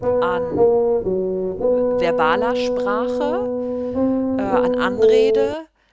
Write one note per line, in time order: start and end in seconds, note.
0.02 0.54 B3
0.56 1.04 A#3
1.04 1.56 F#3
1.60 3.94 B3
3.94 4.46 C4
4.50 4.97 B3
4.97 5.50 A3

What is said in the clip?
an verbaler Sprache, äh, an Anrede,